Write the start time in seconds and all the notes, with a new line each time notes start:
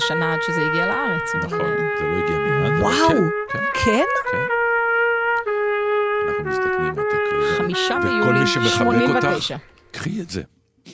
0.00 A#4
1.51 G#4
3.48 C#5
3.73 C5
3.98 C#5
4.25 B4
4.48 A#4
5.45 G#4
6.44 F#4
6.96 G#4
7.71 F#4
7.94 F4